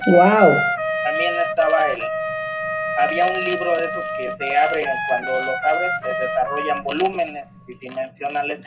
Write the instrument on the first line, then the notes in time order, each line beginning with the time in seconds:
trumpet
0.00 F#5
0.37 F5
0.77 D#5
1.58 D5
2.00 D#5
4.39 F5
4.83 G#5
5.21 F#5
5.61 F5
6.02 D#5
6.45 C#5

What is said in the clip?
Wow. También estaba el, había un libro de esos que se abre, cuando los abres se desarrollan volúmenes tridimensionales